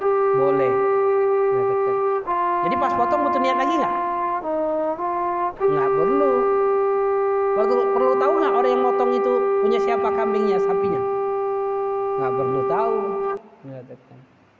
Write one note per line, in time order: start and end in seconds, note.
0.00 2.22 G4
2.26 4.42 F4
4.42 4.97 D#4
4.97 5.53 F4
5.60 13.37 G4